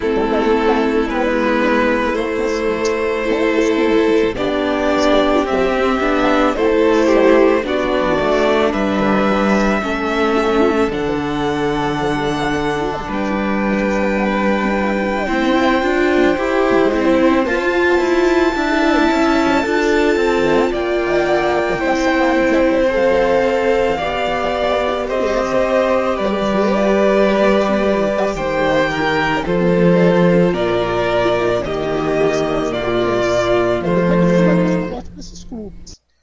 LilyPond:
<<
  \new Staff \with { instrumentName = "violin" } { \time 4/4 \tempo 4 = 55 a'4 b'4 c''2 | d''4 e''4 c''4 d''4 | e''2 fis''2 | g''1 |
a''2. g''4~ | g''4 f''2 dis''4 | d''2 g''4 c''4 | d''4 dis''4 d''4 c''4 | }
  \new Staff \with { instrumentName = "violin" } { \time 4/4 e'2. a'4 | g'2 a'8 g'8 fis'4 | b'4 a'2. | b'2 c''2~ |
c''4 e''4 a'4 d''4 | c''2 d''4 c''4 | b'2 c''8 ais'8 a'4 | ais'4 g'4 f'4. dis'8 | }
  \new Staff \with { instrumentName = "viola" } { \time 4/4 c'4 b4 a4 e'4 | d'4 c'8 d'8 e'4 d'4~ | d'4 cis'4 d'2~ | d'2 e'8 f'8 g'8 e'8 |
f'4 e'4 f'2 | e'4 a'4 g'2~ | g'2. f'4~ | f'4 ais2 a4 | }
  \new Staff \with { instrumentName = "cello" } { \time 4/4 a4 gis4 a2 | b4 c'8 b8 a4 b8 a8 | g4 a4 d2 | g2 c'8 d'8 e'8 c'8 |
f'8 e'8 d'8 cis'8 d'8 c'8 ais4 | c'2 b4 c'4 | g2 dis4 f4 | ais,4 dis4 ais,4 f4 | }
>>